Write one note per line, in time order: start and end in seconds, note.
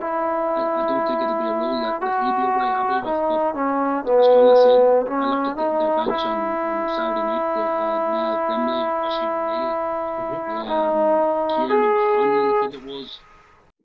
0.00 2.01 E4
2.01 3.03 F#4
3.04 3.54 D#4
3.54 4.04 C#4
4.04 5.06 B3
5.06 5.56 C#4
5.56 6.06 D#4
6.08 10.66 E4
10.67 11.69 D#4
11.69 12.70 G#4